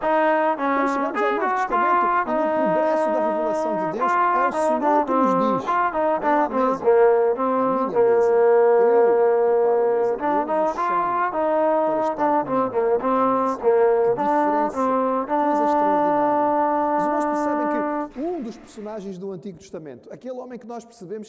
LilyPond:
\new Staff \with { instrumentName = "trombone" } { \time 4/4 \tempo 4 = 106 dis'4 cis'4 gis'8 fis'8 f'4 | dis'2. f'4 | dis'8 d'8 c'4 f'8 dis'8 d'8 c'8 | ais4 c'4 ais2~ |
ais2 d'8 dis'8 f'4 | dis'4. d'8 c'8 ais8 c'4 | ais4 d'4 c'4 d'4~ | d'1 | }